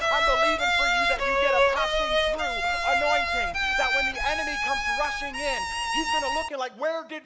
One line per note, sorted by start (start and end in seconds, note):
0.00 0.58 E5
0.58 1.17 F5
1.19 1.75 C#5
1.75 2.34 D#5
2.38 3.53 F5
3.53 4.13 G5
4.14 5.33 G#5
5.33 6.49 A#5